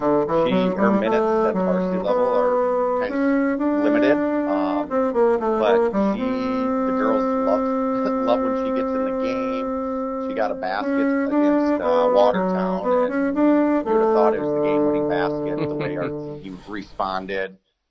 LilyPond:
\new Staff \with { instrumentName = "bassoon" } { \time 4/4 \tempo 4 = 117 d8 e8 fis8 g8 a4 fis4 | b2 cis'4 d'4~ | d'4. c'8 ais8 a8 ais8 g8 | c'1~ |
c'1~ | c'4 cis'4 d'4 b4 | fis4 b8 cis'8 d'4 a4 | d1 | }